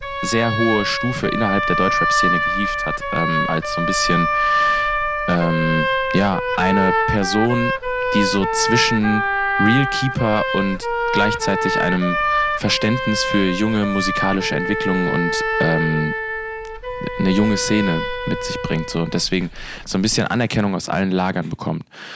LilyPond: \new Staff \with { instrumentName = "oboe" } { \time 4/4 \tempo 4 = 100 cis''2 d''2~ | d''4 cis''4 d''2~ | d''4 c''4. b'8 a'4 | g'8 c''8 b'4 a'4 g'4~ |
g'4 c''4 ais'4 a'4 | d''4 c''2 d''4 | a'1 | b'1 | }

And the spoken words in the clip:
sehr hohe Stufe innerhalb der Deutschrap-Szene gehievt hat, ähm, als so ein bisschen ähm, ja eine Person, die so zwischen Real Keeper und gleichzeitig einem Verständnis für junge musikalische Entwicklungen und ähm, eine junge Szene mit sich bringt. So. Und deswegen so ein bisschen Anerkennung aus allen Lagern bekommt.